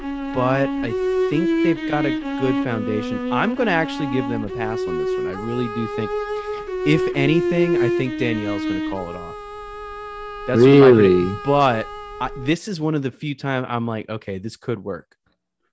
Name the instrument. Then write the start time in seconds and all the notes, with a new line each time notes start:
viola
0.00 C#4
0.88 F#4
1.32 E4
1.75 D#4
2.21 C#4
2.67 B3
3.55 C#4
4.48 F#4
5.33 G#4
6.67 F#4
7.14 F4
8.04 D#4
8.95 G#4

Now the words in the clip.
but I think they've got a good foundation. I'm going to actually give them a pass on this one. I really do think, if anything, I think Danielle's going to call it off. That's really? but I, this is one of the few times I'm like, okay, this could work.